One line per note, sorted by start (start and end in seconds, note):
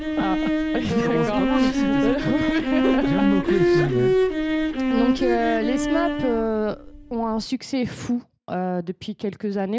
0.00 0.86 D#4
0.89 1.32 A#3
1.32 1.72 C4
1.72 2.15 C#4
2.19 2.62 D#4
2.63 3.00 C4
3.00 3.43 C#4
3.45 3.88 F4
3.90 4.29 F#4
4.29 4.72 D#4
4.74 5.17 C4
5.19 5.39 F4
5.39 5.59 D#4
5.59 6.45 D4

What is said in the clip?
Ah, d'accord. J'aime beaucoup les films. ouais. Donc euh, les SMAP euh, ont un succès fou euh, depuis quelques années.